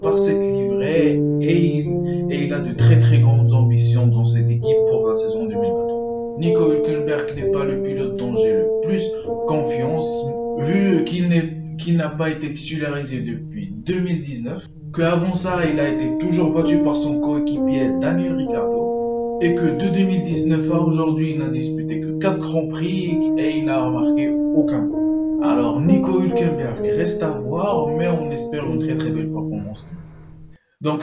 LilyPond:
\new Staff \with { instrumentName = "tuba" } { \time 4/4 \tempo 4 = 65 g4 d4 f4 ais,4~ | ais,4 a4 ais4 a4 | g4 a4 ais2 | dis1~ |
dis4 dis'4 d'4 c'4 | ais2 dis2~ | dis4 dis'4 d'4 dis'8 d'8 | c'8 ais8 gis4 ais4 dis4 | }